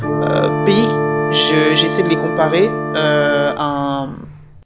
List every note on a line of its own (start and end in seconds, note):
0.00 3.62 D3
0.00 3.61 A3
0.00 3.63 F4
0.00 3.62 D5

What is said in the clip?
euh, pays, j'essaie de les comparer euh, à,